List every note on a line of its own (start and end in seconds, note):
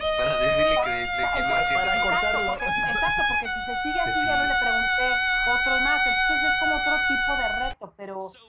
0.00 0.85 D#5
0.85 2.56 F5
2.59 3.44 G#5
3.44 7.73 F#5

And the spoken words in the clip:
Para decirle que le Exacto, quiero para como- cortarlo. Porque, exacto, porque si se sigue Se así, ya no le pregunté otro más. Entonces es como otro tipo de reto, pero,